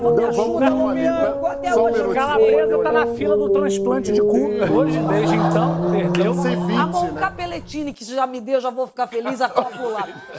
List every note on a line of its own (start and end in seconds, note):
0.00 0.57 A#3
0.57 1.15 C4
1.16 1.70 C#4
1.70 2.28 A#3
2.33 2.88 A3
2.88 3.17 A#3
3.20 3.45 G#3
3.45 4.03 G3
4.05 4.63 G#3
4.64 5.21 D#3
5.21 5.77 E3
5.77 6.93 F3